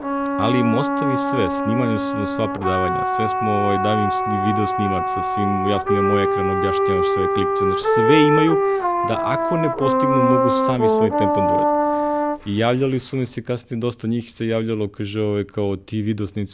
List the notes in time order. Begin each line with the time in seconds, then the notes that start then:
0.00 C#4
2.63 F#4
5.85 G4
7.83 A4
8.48 G4
8.81 F4
9.12 E4
9.80 C4
10.77 A3
11.09 D4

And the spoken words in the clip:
ali im ostavi sve, snimanju smo sva predavanja, sve smo, ovaj, dam im video snimak sa svim, ja snimam moj ekran, objašnjavam sve klikće, znači sve imaju da ako ne postignu mogu sami svojim tempom da urade. I javljali su mi se kasnije, dosta njih se javljalo, kaže, ove, kao ti videosnici